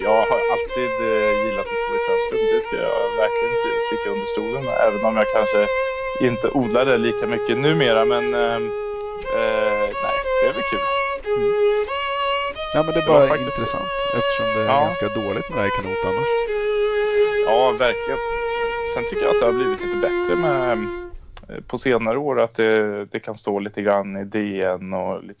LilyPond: \new Staff \with { instrumentName = "violin" } { \time 4/4 \tempo 4 = 91 ais'4 c''4. ais'4 a'8 | ais'2. c''4~ | c''2 gis'2~ | gis'2 c''4 cis''8 c''8 |
cis''4 gis'4 cis''4 dis''4 | cis''2.~ cis''8 b'8 | ais'4 gis'2 ais'4~ | ais'4 gis'8 fis'8 f'2 | }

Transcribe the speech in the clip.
Jag har alltid eh, gillat att stå i centrum. Det ska jag verkligen inte sticka under stolen med, även om jag kanske inte odlar det lika mycket numera. Men eh, eh, nej, det är väl kul. Ja, men det är Det bara faktiskt- intressant eftersom det är Ja. ganska dåligt med det här i kanot annars. Ja, verkligen. Sen tycker jag att det har blivit lite bättre med eh, på senare år att det, det kan stå lite grann i DN och lite